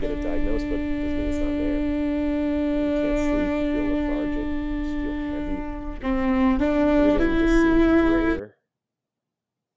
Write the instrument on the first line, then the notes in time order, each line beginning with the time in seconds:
viola
0.00 D4
6.02 C4
6.59 D4
7.18 E4